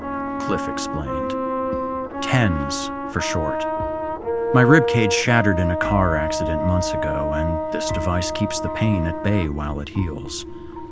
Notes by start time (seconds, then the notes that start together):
0.00 C#4
1.04 C4
2.10 C#4
3.15 D#4
4.22 A#3
5.25 D#4